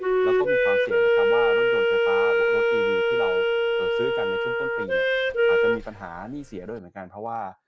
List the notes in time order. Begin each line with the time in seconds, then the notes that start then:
0.00 F#4
0.43 B4
0.89 A#4
4.87 C5
5.34 A#4